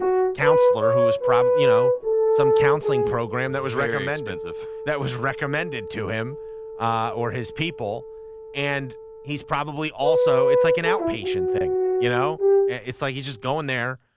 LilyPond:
\new Staff \with { instrumentName = "horn" } { \time 4/4 \tempo 4 = 150 fis'4 b'4 cis''4 b'4~ | b'4 a'2 gis'4 | a'1~ | a'1~ |
a'1~ | a'1~ | a'4 b'2 a'8 e'8 | fis'2. g'4 | }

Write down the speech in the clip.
counselor who was probably, you know, some counseling program that was Very recommended expensive. that was recommended to him uh, or his people, and he's probably also it's like an outpatient thing, you know. It's like he's just going there